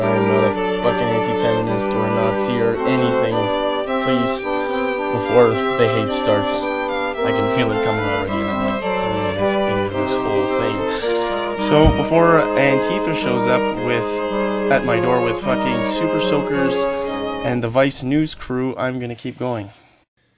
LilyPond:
<<
  \new Staff \with { instrumentName = "violin" } { \time 4/4 \tempo 4 = 109 ais'4 d''4. c''8 b'4~ | b'4 c''4 d''4 e''4 | g''4. f''8 e''4 d''4 | g''8 f''8 e''4 f''4 e''4 |
d''2 c''2 | d''4 dis''4 c''2 | ais'4 c''2 cis''4 | dis''8 cis''8 c''4 cis''4 dis''4 | }
  \new Staff \with { instrumentName = "violin" } { \time 4/4 g'4 a'8 g'8 a'4 g'4~ | g'4 fis'4 g'2~ | g'1~ | g'2 a'8 b'8 c''4~ |
c''4 b'4 g'4. a'8 | ais'2 gis'2 | ais'4 gis'2. | ais'4 gis'2. | }
  \new Staff \with { instrumentName = "saxophone" } { \time 4/4 d'1~ | d'4 c'4 d'4 c'4 | d'8 c'8 d'4 c'4 d'4~ | d'4 c'4. d'8 e'8 c'8 |
a'4 g'4 dis'2 | f'4 dis'2.~ | dis'2. f'4 | dis'2 cis'2 | }
  \new Staff \with { instrumentName = "bassoon" } { \time 4/4 g4 fis2 g4~ | g4 a4 b4 c'4 | b2 c'2 | b4 ais4 a4 g4 |
fis4 g4 c4 c'4 | ais8 gis8 g4 gis2 | g4 gis4 g4 f4 | g4 gis8 fis8 f8 cis8 gis,4 | }
>>